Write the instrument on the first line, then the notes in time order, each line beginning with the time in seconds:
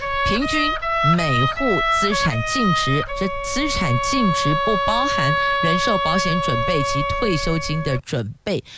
oboe
0.00 C#5
0.41 D#5
0.81 E5
1.17 D#5
1.55 E5
2.10 C#5
2.30 D#5
3.07 C#5